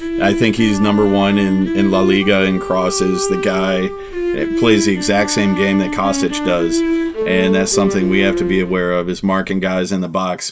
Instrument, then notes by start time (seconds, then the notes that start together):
viola
0.00 E4
0.57 D4
1.66 E4
1.92 F4
2.19 G4
4.12 F4
4.38 E4
4.94 D4
6.00 C#4
6.29 D4
6.58 E4
7.14 A3
7.71 G3
7.97 F3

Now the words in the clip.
I think he's number one in, in La Liga and crosses. The guy that plays the exact same game that Kostic does. And that's something we have to be aware of is marking guys in the box